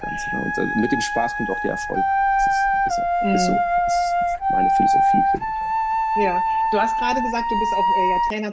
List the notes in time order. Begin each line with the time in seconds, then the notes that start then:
0.00 G#5
1.94 G5
2.89 F5
4.39 G5
5.39 A5
7.32 A#5